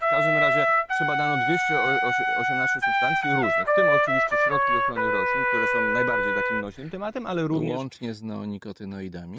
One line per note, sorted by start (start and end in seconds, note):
0.00 0.86 E5
0.88 2.81 F#5
2.81 3.22 G5
3.22 3.42 F#5
3.42 3.64 E5
3.66 4.07 D5
4.07 4.28 E5
4.30 4.50 D5
4.50 4.93 C#5
4.96 6.67 B4